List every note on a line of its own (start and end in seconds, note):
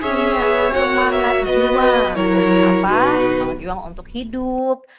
0.00 0.35 C#4
0.00 0.71 G#4
0.00 1.44 C#5
0.00 0.73 E5
0.35 0.71 B3
0.71 1.46 A#3
0.71 2.14 F#4
0.71 1.09 F#5
1.11 1.44 E5
1.44 2.15 B3
1.44 2.15 B4
1.44 2.15 D#5
2.15 2.85 F#3
2.15 2.86 E4
2.15 2.86 A#4
2.15 2.86 C#5
2.85 3.56 B2
2.85 3.57 D#4
2.85 3.58 F#4
2.85 3.59 B4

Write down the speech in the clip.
punya semangat juang, untuk apa? Semangat juang untuk hidup,